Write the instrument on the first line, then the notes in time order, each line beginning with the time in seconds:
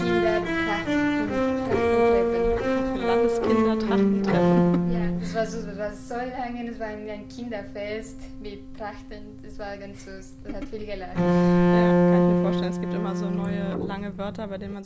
double bass
0.00 F4
0.44 E4
0.85 D4
1.29 C4
1.73 A#3
2.59 C4
2.99 A#3
3.46 A3
3.86 G3
4.31 F3
5.17 C4
11.16 F3